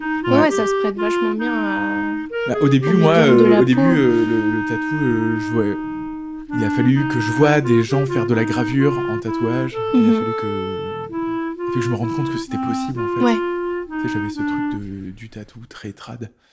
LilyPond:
\new Staff \with { instrumentName = "clarinet" } { \time 4/4 \tempo 4 = 130 dis'8 f'8 g'4 f'4 dis'4~ | dis'4 ais'8 gis'8 g'4 f'4 | dis'1~ | dis'2 d'4 dis'4~ |
dis'8 f'8 g'8 f'8 dis'4 f'4 | e'4 a'2. | e'4 f'4 e'4 c'4 | f'2 dis'4 d'4 | }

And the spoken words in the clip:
Ouais. Ouais. ouais, ça se prête vachement bien à. Bah, au début moi euh, au début euh, le, le tatou euh, je vois il a fallu que je vois des gens faire de la gravure en tatouage. Il Mhm. a fallu que il a fallu que je me rende compte que c'était possible en fait. Ouais. Tu sais j'avais ce truc de du tatou très trad.